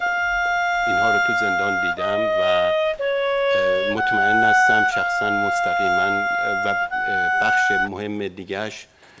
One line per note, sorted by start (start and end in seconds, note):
0.00 1.95 F5
1.97 2.95 D#5
2.98 3.96 C#5
3.96 4.92 F#5
4.92 6.89 F5
6.89 7.88 F#5